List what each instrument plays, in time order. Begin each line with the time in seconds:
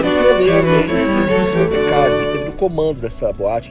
0.00 cello B3, viola D4, violin F#4 D5
0.26 viola F#4
0.45 cello E3, viola E4, violin G4 C#5
0.64 viola D4, violin F#4 B4
0.87 cello A3, viola C4, violin E4 C#5
1.06 cello G3, viola B3
1.27 cello F#3, viola A3, violin A4
1.50 cello E3, violin G4
1.70 cello D3, violin F#4 D5